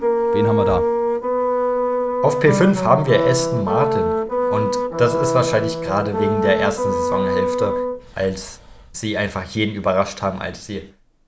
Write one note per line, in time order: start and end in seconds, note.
0.00 1.21 A#3
1.21 2.43 B3
2.45 2.74 G3
2.74 3.04 F#3
3.05 3.64 E3
3.64 4.26 A3
4.28 4.89 B3
4.90 6.11 E3
6.11 6.73 A3
6.75 7.97 B3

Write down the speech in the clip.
Wen haben wir da? Auf P5 haben wir Aston Martin. Und das ist wahrscheinlich gerade wegen der ersten Saisonhälfte, als sie einfach jeden überrascht haben, als sie